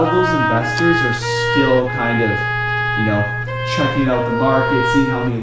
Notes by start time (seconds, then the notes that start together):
0.03 D#4
0.61 G#4
1.20 A#4
1.85 G#4
3.46 C5
4.11 A#4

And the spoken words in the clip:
of those investors are still kind of, you know, checking out the market, seeing how many